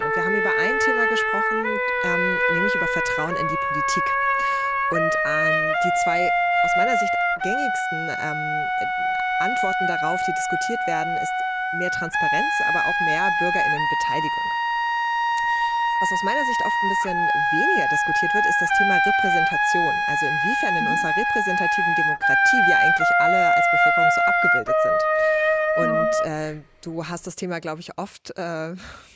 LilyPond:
\new Staff \with { instrumentName = "trumpet" } { \time 4/4 \tempo 4 = 73 a'2 b'2 | cis''2 dis''4 f''4~ | f''4 fis''2.~ | fis''2~ fis''8. gis''4~ gis''16~ |
gis''8. ais''2.~ ais''16~ | ais''8. gis''2 g''4 gis''16~ | gis''2. g''4 | f''2 dis''2 | }